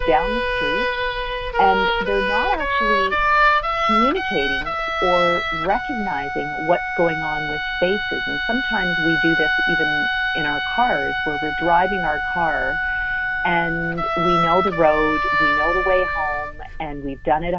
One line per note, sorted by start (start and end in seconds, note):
0.00 1.53 B4
1.53 2.05 A#4
2.05 2.57 B4
2.59 3.10 C#5
3.10 3.62 D5
3.62 4.14 E5
4.15 4.65 F#5
4.65 5.68 E5
5.68 13.96 F#5
13.97 14.71 E5
14.71 16.52 D5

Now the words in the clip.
down the street and they're not actually communicating or recognizing what's going on with spaces. And sometimes we do this even in our cars, where we're driving our car and we know the road, we know the way home, and we've done it a